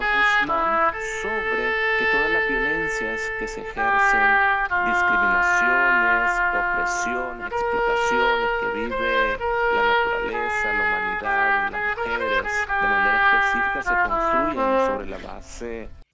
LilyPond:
\new Staff \with { instrumentName = "oboe" } { \time 4/4 \tempo 4 = 128 gis'4 e'4 a'2~ | a'1 | g'2 f'2~ | f'1 |
ais'2. c''4 | ais'2 gis'2 | g'4 gis'8 ais'8 c''8 gis'8 g'4~ | g'4. f'8 e'4 c'4 | }